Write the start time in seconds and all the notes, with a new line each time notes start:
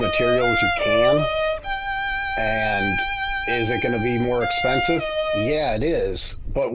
0.00 D#5
0.40 F5
0.79 D5
1.18 D#5
1.63 G5
4.40 F5
4.99 D#5